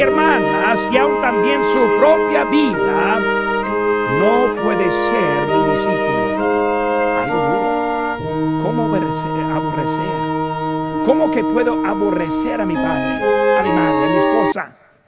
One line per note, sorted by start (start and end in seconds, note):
0.00 0.91 G3
0.00 4.56 D#4
0.00 0.93 A#4
0.00 0.91 D#5
0.91 2.73 G#3
0.91 2.74 G#4
0.91 2.72 C5
2.72 3.64 G3
2.72 3.62 A#4
2.72 3.65 A#4
3.62 5.46 G#3
3.62 4.56 G#4
3.62 4.53 C5
4.55 5.46 F4
4.55 6.36 A#4
4.55 5.46 D5
5.46 6.36 G3
5.46 7.25 D#4
5.46 6.38 D#5
6.36 7.27 G#3
6.36 7.27 C5
6.36 8.20 F5
7.25 8.19 A#3
7.25 8.16 D4
7.25 12.74 A#4
8.19 10.92 D#3
8.19 13.18 D#4
8.19 12.73 G5
10.92 12.73 D#4
12.73 13.18 C4
12.73 13.19 D#5
12.73 13.64 G#5
13.18 13.64 G#3
13.18 14.09 G#4
13.18 13.64 C5
13.64 14.52 D#4
13.64 14.52 C#5
13.64 14.52 A#5
14.10 14.52 G4